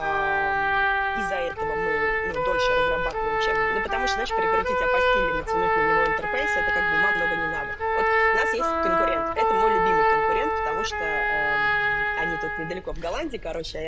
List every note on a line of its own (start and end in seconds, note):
0.00 1.56 G4
1.56 2.34 A4
2.34 3.12 B4
3.13 3.87 A4
3.87 4.26 G4
4.29 4.64 A4
4.64 5.42 B4
5.46 6.21 A4
6.21 7.76 G#4
7.79 8.57 A4
8.57 9.35 E4
9.36 10.90 A4
10.90 12.85 G#4